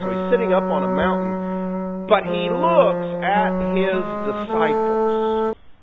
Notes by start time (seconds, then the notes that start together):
0.00 F#3
2.24 F3
3.33 F#3
3.90 G#3
4.47 A3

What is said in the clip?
So he's sitting up on a mountain, but he looks at his disciples.